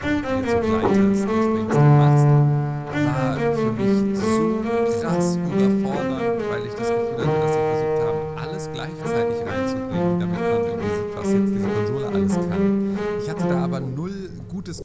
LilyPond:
\new Staff \with { instrumentName = "double bass" } { \time 4/4 \tempo 4 = 139 d'8 c'8 ais8 a8 g4 a4 | d2~ d8. d'8 c'8 ais16~ | ais16 a8 g4 a4 ais4 f16~ | f8. g4 c'8 ais8 gis4 ais16~ |
ais8. dis2.~ dis16~ | dis4 ais4 c'4 f4 | ais4 gis4 g4 gis4 | g8 f8 g4 gis4 f4 | }